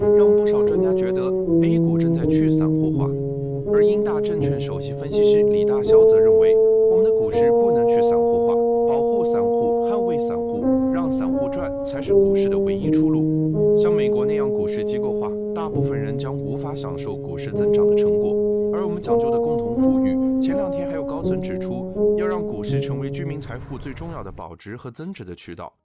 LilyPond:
\new Staff \with { instrumentName = "tuba" } { \time 4/4 \tempo 4 = 82 gis4 fis4 e4 dis4 | cis4 gis4 cis4 gis4 | a2 ais2~ | ais2~ ais8 c'4 cis'8~ |
cis'8 g4 dis4 gis4.~ | gis4. cis2~ cis8 | gis2 ais4 c'4 | cis'4 fis4 gis4 cis4 | }